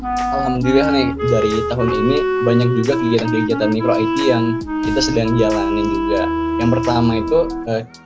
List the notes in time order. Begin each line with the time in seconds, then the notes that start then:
0.00 B3
0.59 C#4
1.16 G#4
1.76 F#4
2.87 E4
3.20 D#4
3.49 C#4
3.59 D#4
3.77 E4
4.63 D#4
5.21 E4